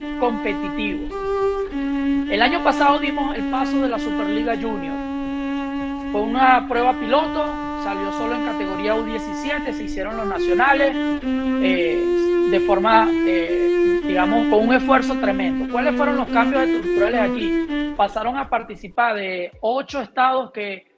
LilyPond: \new Staff \with { instrumentName = "viola" } { \time 4/4 \tempo 4 = 107 d'2 g'4 cis'4 | d'2 cis'4 d'4 | cis'1 | d'1~ |
d'2 g'8 f'8 dis'8 d'8 | c'4 f'2 e'4 | f'4 d'4 c'2 | b4 c'8 e'8 f'8 b8 e'8 d'8 | }